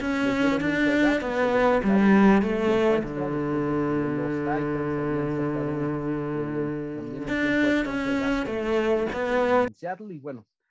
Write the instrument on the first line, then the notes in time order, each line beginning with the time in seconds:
cello
0.00 C#4
0.60 D4
1.20 B3
1.83 G3
2.42 A3
3.03 D3
7.27 D4
7.85 C#4
8.46 A3
9.12 B3